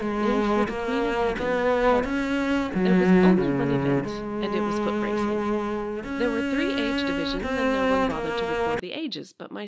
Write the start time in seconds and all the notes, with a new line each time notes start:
0.00 G#3
0.68 A#3
1.39 B3
2.03 C#4
2.74 F#3
3.37 C#3
4.04 G#3
6.04 C#4
7.43 C4
8.10 A#3